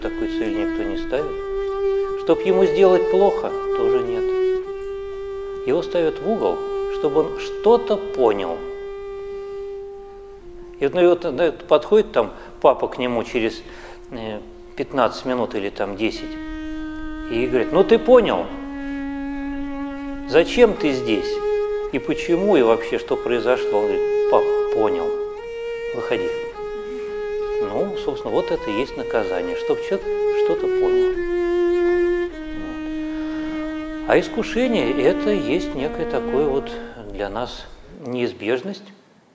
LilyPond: \new Staff \with { instrumentName = "viola" } { \time 4/4 \tempo 4 = 52 e'4 g'4 a'4 g'8 fis'8 | g'1~ | g'4 f'2.~ | f'2 dis'2 |
cis'2 gis'4 ais'4 | gis'2 ais'4 gis'4~ | gis'8 ais'16 b'16 ais'4 gis'8 fis'8 f'4 | dis'2 d'4 ais4 | }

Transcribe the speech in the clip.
такой цели никто не ставит. Чтобы ему сделать плохо, тоже нет. Его ставят в угол, чтобы он что-то понял– ну, и вот ну, подходит там папа к нему через 15 э, минут или там 10 и говорит, ну ты понял, зачем ты здесь и почему и вообще что произошло? Он говорит, пап, понял, выходи. Ну, собственно, вот это и есть наказание, чтобы человек что-то понял. Вот. А искушение– это есть некое такое вот для нас неизбежность,